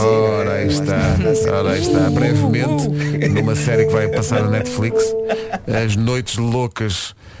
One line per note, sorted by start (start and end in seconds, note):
0.00 0.60 A3
0.60 1.21 D3
1.21 1.83 A3
1.86 3.69 D3
3.69 4.28 A3
4.28 4.89 B3
4.90 5.51 A3